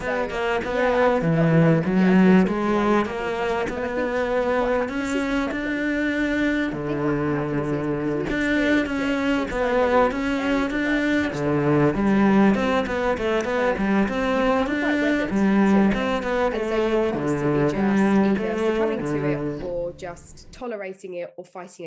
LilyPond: \new Staff \with { instrumentName = "cello" } { \time 4/4 \tempo 4 = 98 b8 ais8 b4 e4 fis4 | gis4 ais4 b2 | cis'4 d'2 d4~ | d4. d'4 cis'4 b8~ |
b8 cis'4 d'4 d4 g8~ | g8 c'8 b8 a8 b8 g8 c'4 | d'4 g4 c'8 b8 a4 | d4 g4 a4 d4 | }